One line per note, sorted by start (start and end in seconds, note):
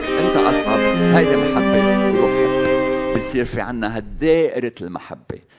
0.00 0.35 C4
0.00 0.33 D#4
0.00 0.65 G4
0.00 1.20 D#5
0.34 0.64 A#3
0.34 0.64 D4
0.64 0.93 G#3
0.64 1.83 C4
0.64 0.97 C5
0.93 1.23 F3
0.93 1.53 G#4
1.23 1.54 D3
1.23 2.13 D5
1.53 2.15 G3
1.53 3.33 G4
1.83 2.13 B3
2.14 3.35 C3
2.14 3.34 D#4
2.14 3.34 C5